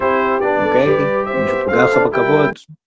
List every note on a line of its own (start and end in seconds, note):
0.00 0.41 C4
0.00 0.42 E4
0.00 0.62 G4
0.00 0.40 C5
0.40 0.83 B3
0.40 0.85 D4
0.40 1.25 D5
0.62 0.83 A4
0.85 1.27 G3
0.85 1.68 G4
0.85 1.27 B4
1.25 2.11 C5
1.25 1.67 E5
1.32 1.45 C4
1.45 1.67 B3
1.67 2.12 A3
1.67 1.89 C4
1.67 2.09 F5
1.92 2.11 D4
2.11 2.53 G3
2.11 2.53 E4
2.11 2.53 A#4
2.11 2.53 G5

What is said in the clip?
אוקיי? אם מישהו פוגע לך בכבוד,